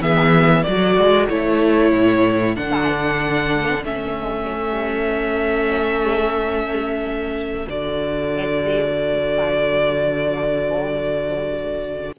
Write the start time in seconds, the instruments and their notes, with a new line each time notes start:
0.00 cello E3, viola B3, violin G#4 E5
0.62 cello F#3, viola F#4, violin A4 D5
0.97 cello G#3
1.28 cello A3, viola E4, violin C#5
1.92 cello A2
2.56 cello D3, viola D4, violin F#5
3.84 cello A3, viola C#4, violin E5
7.67 cello D3, viola F#4, violin D5